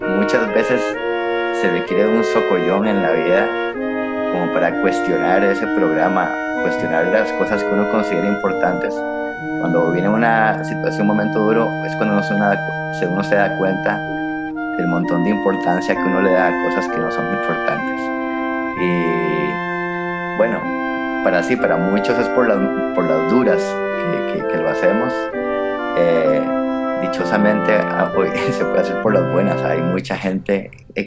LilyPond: <<
  \new Staff \with { instrumentName = "clarinet" } { \time 4/4 \tempo 4 = 64 ais'8 c''8 cis''4 dis''4 cis''4 | dis''4 f''4 fis''2 | f''4. fis''4. g''4~ | g''2.~ g''8 f''8 |
ais''4 a''4 g''2 | a''2 g''4 f''4 | e''4 d''4 c''4 d''4 | e''4 d''2 c''4 | }
  \new Staff \with { instrumentName = "trumpet" } { \time 4/4 fis'8 gis'8 ais'4 c''4 ais'4 | gis'4 ais'2 b'4~ | b'4 ais'2.~ | ais'1~ |
ais'4 c''4 d''4 c''4~ | c''2. g'4~ | g'8 c''8 b'4 a'4 g'8 f'8 | e'4 a'4 g'8 f'8 e'4 | }
  \new Staff \with { instrumentName = "horn" } { \time 4/4 dis'4 f'4 fis'4 f'4 | dis'4 f'4 dis'2~ | dis'4 d'4 dis'2~ | dis'1 |
f'2. e'4 | f'2 e'4 d'4 | e'8 g'4 f'8 e'4 d'4 | c'2 b4 g4 | }
  \new Staff \with { instrumentName = "tuba" } { \time 4/4 dis'4 ais4 a4 ais4 | c'4 d'4 dis'4 b8 ais8 | gis4 ais4 dis2~ | dis2. dis'4 |
d'4 c'4 ais4 c'4 | f2 c'4 b4 | c'4 g4 a4 b4 | c'4 f4 g4 c4 | }
>>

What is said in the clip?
muchas veces se requiere de un socollón en la vida como para cuestionar ese programa, cuestionar las cosas que uno considera importantes. Cuando viene una situación, un momento duro, es cuando uno se, uno se da cuenta del montón de importancia que uno le da a cosas que no son importantes. Y bueno, para sí, para muchos es por, por las duras que, que, lo hacemos. Eh, dichosamente hoy se puede hacer por las buenas. Hay mucha gente, y